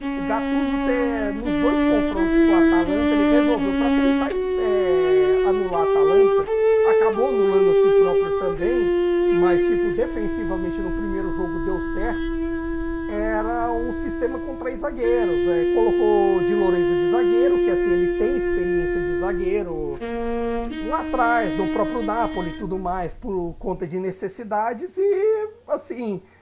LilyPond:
\new Staff \with { instrumentName = "viola" } { \time 4/4 \tempo 4 = 84 cis'2 d'4 e'4 | d'4 cis'4 fis'2 | g'4 a'4 g'2 | f'2 e'2~ |
e'1~ | e'4 f'2.~ | f'1 | ais4 dis'2. | }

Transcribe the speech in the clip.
O Gattuso ter, nos dois confrontos com a Atalanta, ele resolveu, para tentar é, anular a Atalanta, acabou anulando a si próprio também, mas, tipo, defensivamente no primeiro jogo deu certo era um sistema com três zagueiros. É, colocou de Lourenço de zagueiro, que assim, ele tem experiência de zagueiro lá atrás, no próprio Napoli e tudo mais, por conta de necessidades, e assim,